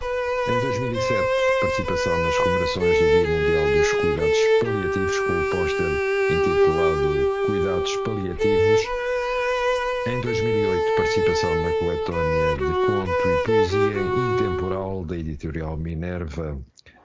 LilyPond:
\new Staff \with { instrumentName = "violin" } { \time 4/4 \tempo 4 = 129 b'2 c''2 | b'2 a'4 gis'4~ | gis'4 a'4 g'2~ | g'1~ |
g'2 a'4 b'4~ | b'2 a'2~ | a'2 b'4 fis'4 | b'4 a'8 g'8 fis'2 | }